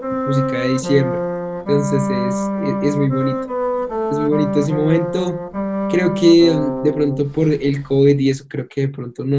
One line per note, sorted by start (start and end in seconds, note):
0.00 0.82 C4
0.82 1.64 F3
1.64 3.08 G3
3.09 3.46 C4
3.46 3.87 B3
3.89 4.30 A3
4.30 4.67 G3
4.67 5.50 F3
5.52 6.34 G3
6.38 7.20 C3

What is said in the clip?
música de diciembre. Entonces es, es, es muy bonito. Es muy bonito ese momento. Creo que mm, de pronto por el COVID y eso, creo que de pronto no